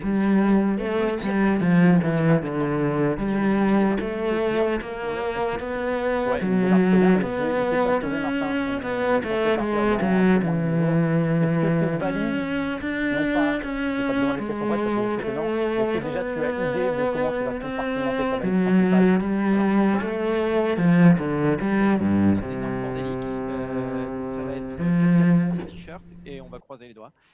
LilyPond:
\new Staff \with { instrumentName = "cello" } { \time 4/4 \tempo 4 = 75 g4 a8 g8 f8 e8 d4 | g4 a4 ais4 b4 | fis4 b4 cis'4 b8 a8 | gis8 fis8 e2 cis'4 |
d'4 cis'4 gis4 a4 | b2 c'4 fis4 | g4 a4 f8 d8 g8 g,8 | c2. f4 | }